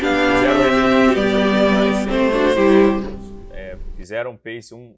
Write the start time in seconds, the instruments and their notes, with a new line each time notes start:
0.00 cello B3, viola D4, violin G4 F5
0.45 cello C4, violin E5
0.68 viola C4
1.15 cello G3, viola B3, violin D5
2.07 cello A3, viola C4, violin C5
2.32 viola D4, violin F#4
2.55 cello G3, viola E4, violin G4